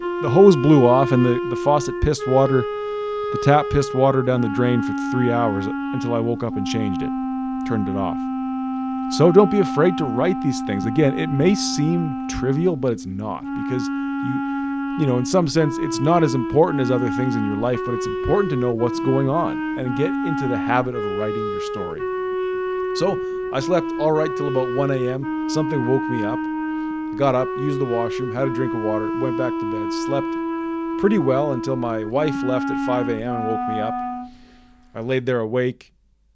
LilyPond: \new Staff \with { instrumentName = "clarinet" } { \time 4/4 \tempo 4 = 56 f'2 gis'2 | cis'2 c'2~ | c'1~ | c'8 cis'2 e'4 cis'8~ |
cis'8 fis'4 e'8 dis'8 cis'4 gis'8~ | gis'8 fis'4. e'8 fis'4 dis'8~ | dis'4. fis'4 e'4.~ | e'2 cis'4 b4 | }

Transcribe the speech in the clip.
the hose blew off, and the the faucet pissed water, the tap pissed water down the drain for three hours until I woke up and changed it, turned it off. So don't be afraid to write these things. Again, it may seem trivial, but it's not because you you know, in some sense, it's not as important as other things in your life, but it's important to know what's going on and get into the habit of writing your story. So I slept all right till about 1 a.m. Something woke me up. I got up, used the washroom, had a drink of water, went back to bed, slept pretty well until my wife left at 5 a.m. and woke me up. I laid there awake.